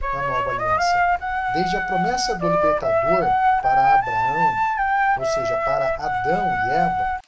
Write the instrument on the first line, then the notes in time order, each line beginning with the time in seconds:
flute
0.01 C#5
0.59 D#5
0.78 F5
1.20 F#5
2.40 D5
2.81 E5
3.21 F#5
3.62 G5
4.01 A5
4.78 G5
5.18 E5
5.99 F#5